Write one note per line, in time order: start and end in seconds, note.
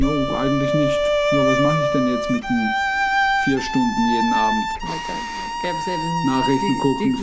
0.01 2.41 D5
2.42 3.56 G5
3.56 4.76 A5
4.79 7.19 A#5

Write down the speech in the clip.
no, eigentlich nicht. Nur was mache ich denn jetzt mit den vier Stunden jeden Abend? Gäbe es eben Nachrichten die, gucken, die gute